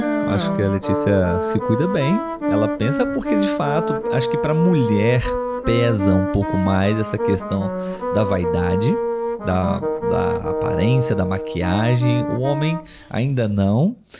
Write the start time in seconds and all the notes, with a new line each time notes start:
0.00 D4
0.39 G3
0.81 D3
1.21 A3
1.58 B3
1.99 E4
2.40 D4
2.78 C#4
3.24 D4
3.61 A3
4.01 A#3
5.22 B3
5.62 C4
5.97 D4
6.40 D#4
6.81 G#3
7.17 A#3
7.39 G#3
7.58 F#3
7.98 B3
8.41 A#3
9.38 G#3
9.60 G3
9.79 D#3
10.00 A#3
10.42 D#3
11.60 D#4
11.99 D4
12.43 D#4